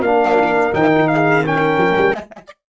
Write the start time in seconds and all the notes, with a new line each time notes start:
0.00 A#3 D4 A#4 F5
0.72 D#3 D#4 G5
1.07 G#4 F5
1.44 C#4 A#4 G5
1.77 F3
1.97 G3